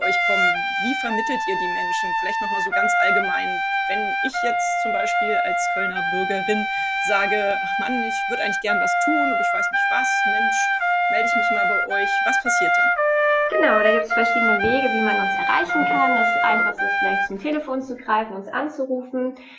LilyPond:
\new Staff \with { instrumentName = "trumpet" } { \time 4/4 \tempo 4 = 111 f''4 g''4 a''2~ | a''4 f''4 g''2 | f''2. g''4~ | g''1 |
f''2 g''2 | f''2 g''4 f''4 | d''4 dis''4 f''4 g''4~ | g''4 f''2 g''4 | }